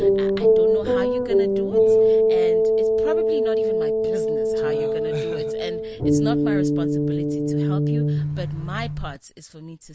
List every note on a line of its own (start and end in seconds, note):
0.00 0.40 G3
0.40 0.83 A3
0.86 1.28 B3
1.28 1.71 G3
1.71 5.99 A3
6.01 8.16 D3